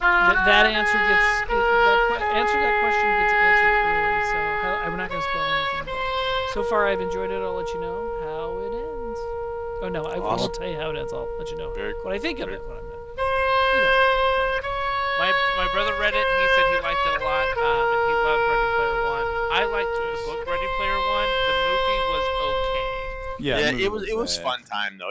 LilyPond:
\new Staff \with { instrumentName = "oboe" } { \time 4/4 \tempo 4 = 82 f'8 fis'8 gis'4 ais'4 gis'4~ | gis'2. cis''4 | c''4 ais'2.~ | ais'1~ |
ais'2 c''2 | cis''2 c''4 cis''8 c''8 | ais'1 | c''1 | }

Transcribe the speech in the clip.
that that answer gets that que- answer that question gets answered early. So hi- I'm not going to spoil anything, but so far I've enjoyed it. I'll let you know how it ends. Oh no, I Awesome. won't tell you how it ends. I'll let you know Very what I think of Very it when I'm done. You know what I mean? My my brother read it and he said he liked it a lot. Um, and he loved Ready Player One. I liked Yes. the book Ready Player One. The movie was okay. Yeah, Yeah, it was it was fun time though.